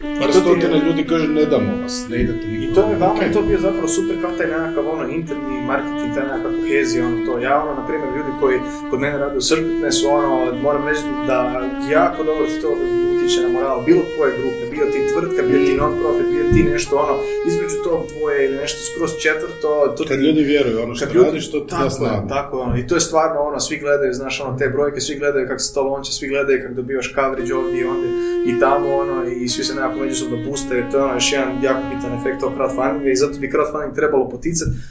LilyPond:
\new Staff \with { instrumentName = "viola" } { \time 4/4 \tempo 4 = 57 d'8 cis'8 b4 e'2~ | e'4 d'4 e'4 d'4~ | d'4 e'4 d'4 cis'8 dis'8 | f'4 ais'4 gis'8 fis'8 f'4 |
gis'4 ais'2 gis'4~ | gis'1~ | gis'2 f'2 | dis'4 cis'2. | }